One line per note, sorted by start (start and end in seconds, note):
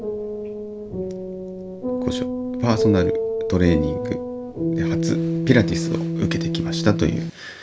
0.00 0.91 G#3
0.92 1.82 F#3
1.82 2.73 B3
2.73 3.64 A3
3.64 4.55 B3
4.57 7.29 E3